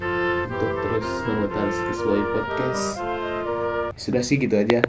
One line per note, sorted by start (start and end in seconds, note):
0.00 0.48 F3
0.00 0.48 F4
0.00 0.48 A4
0.00 1.95 C5
0.48 0.98 E3
0.48 0.97 G4
0.48 0.73 G4
0.75 0.99 A4
0.99 1.48 C3
0.99 1.22 F4
0.99 1.48 A#4
1.22 1.46 E4
1.47 1.96 F3
1.47 2.45 F4
1.47 1.97 A4
1.96 2.45 A#3
1.96 2.95 A#4
1.96 2.45 D5
2.45 2.71 A3
2.45 2.94 G4
2.45 2.93 D#5
2.71 2.95 G3
2.93 3.45 A3
2.93 3.91 F4
2.93 3.44 C5
2.93 3.18 F5
3.20 3.45 D#5
3.44 3.91 A#3
3.44 3.91 A#4
3.44 3.91 D5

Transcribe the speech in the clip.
untuk terus memutar si Boy Podcast. Sudah sih gitu aja.